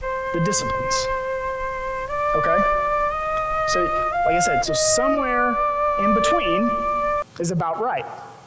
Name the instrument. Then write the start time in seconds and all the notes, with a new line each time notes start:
flute
0.01 C5
2.08 D5
3.10 D#5
4.12 F5
4.65 D#5
5.16 D5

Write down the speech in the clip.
the disciplines. Okay? So, like I said, so somewhere in between is about right